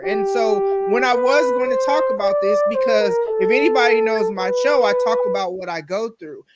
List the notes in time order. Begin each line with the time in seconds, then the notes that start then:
0.01 G4
1.09 B4
1.64 C5
2.19 D5
2.73 C5
3.00 A#4
3.26 A4
4.35 B4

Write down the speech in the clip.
And so when I was going to talk about this, because if anybody knows my show, I talk about what I go through.